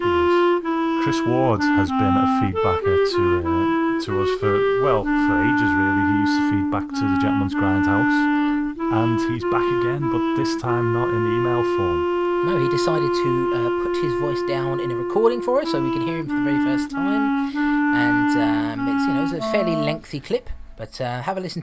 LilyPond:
\new Staff \with { instrumentName = "clarinet" } { \time 4/4 \tempo 4 = 96 f'4 e'4. d'8 c'4 | a'8 g'8 f'8 e'4 fis'8 g'4 | d'2. cis'4 | d'2 e'4 f'4 |
e'4 f'2.~ | f'1~ | f'4 e'4 d'4 cis'4 | d'2 cis'4 a4 | }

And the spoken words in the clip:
He is. Chris Ward has been a feedbacker to uh, to us for well for ages. Really, he used to feed back to the Gentleman's Grindhouse, and he's back again, but this time not in email form. No, he decided to uh, put his voice down in a recording for us, so we can hear him for the very first time. And um, it's you know it's a fairly lengthy clip, but uh, have a listen